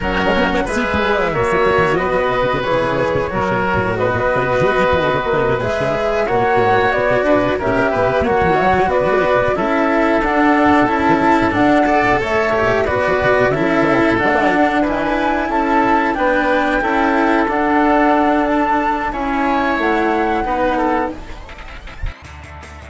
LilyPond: <<
  \new Staff \with { instrumentName = "flute" } { \time 4/4 \tempo 4 = 91 fis''4 e''2 dis''4 | cis''2 dis''2~ | dis''8 e''4 fis''4 d''4 e''8~ | e''8 fis''4 d''4 e''4 fis''8~ |
fis''8 a''4 fis''4 e''4 d''8~ | d''8 e''4 fis''4 gis''4 a''8~ | a''8 g''2 fis''4. | a''4 gis''4 fis''2 | }
  \new Staff \with { instrumentName = "oboe" } { \time 4/4 ais'4 b'4 cis''4 b'4~ | b'4 ais'4 b'2~ | b'4. cis''4. b'8 ais'8 | b'8 cis''4 b'4 a'4.~ |
a'2 d''8 cis''4 b'8~ | b'8 a'2 b'4 a'8~ | a'8 b'4 a'2~ a'8~ | a'4 cis''2 b'8 a'8 | }
  \new Staff \with { instrumentName = "cello" } { \time 4/4 cis'4 gis'4 fis'2 | gis'4 fis'2.~ | fis'8 gis'4 fis'2 g'8~ | g'8 fis'2 e'4 d'8~ |
d'8 e'4 d'8 a'4 g'8 fis'8~ | fis'8 e'4 d'4 e'4.~ | e'8 d'4 e'4 d'4.~ | d'4 e'2 dis'4 | }
  \new Staff \with { instrumentName = "bassoon" } { \time 4/4 fis4 gis4 ais4 b4 | e4 fis4 b2 | ais8 gis4 ais4 b8 d'8 cis'8 | b8 ais8 fis8 b4 cis'4 d'8~ |
d'8 cis'4 d'4 a4 b8~ | b8 cis'4 d'2 cis'8~ | cis'8 b4 cis'4 d'4.~ | d'4 cis'4 a4 b4 | }
>>